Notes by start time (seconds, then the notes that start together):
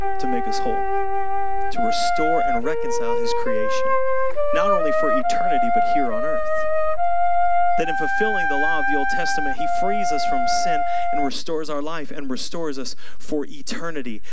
0.00 G4
1.74 F5
2.62 A#4
3.45 C5
4.35 D5
4.78 D#5
5.22 F5
6.09 D#5
6.96 F5
7.82 G5
9.57 F5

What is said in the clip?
To make us whole, to restore and reconcile his creation, not only for eternity, but here on earth. That in fulfilling the law of the Old Testament, he frees us from sin and restores our life and restores us for eternity.